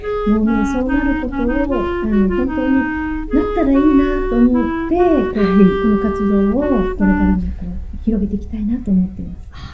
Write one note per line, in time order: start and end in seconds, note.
0.00 0.41 G#4
0.42 0.83 C#4
0.85 1.26 D#4
1.28 1.46 C#4
1.46 1.66 D#4
1.68 2.08 F4
2.08 2.27 F#4
2.27 2.46 F4
2.46 3.27 D#4
3.27 3.68 G#4
3.72 4.50 F#4
4.50 4.91 E4
4.96 5.34 F#4
5.34 6.57 G4
6.58 6.96 F#4
6.96 7.37 D4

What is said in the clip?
もうねそうなることをあの本当になったらいいなと思ってこ,、はい、この活動をこれからもこう広げていきたいなと思ってま